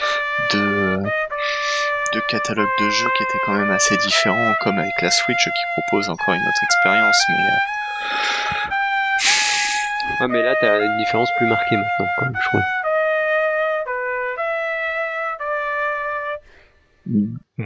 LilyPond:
\new Staff \with { instrumentName = "trumpet" } { \time 4/4 \tempo 4 = 117 d''2 dis''8 d''4.~ | d''4 c''2 d''4 | e''4 f''2. | gis''4 f''4 g''4 gis''4~ |
gis''4 g''4 gis''2 | dis''4 f''2. | fis''4 dis''2 b'4 | e''2 d''2 | }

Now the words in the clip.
deux, deux catalogues de jeux qui étaient quand même assez différents, comme avec la Switch qui propose encore une autre expérience, mais Ouais, mais là, t'as une différence plus marquée maintenant, quand même, je trouve. Mm.